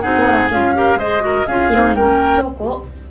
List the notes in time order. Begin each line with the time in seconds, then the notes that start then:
0.00 C4 D#4 G#4 F#5
0.50 C#4 F4 F5
0.74 G4 A#4
0.95 G#3 G#4 C5 D#5
1.20 F#4 A#4
1.46 C#4 F4 G#4 F5
1.72 C4 D#4
1.95 A#3 C#4 A#4 G5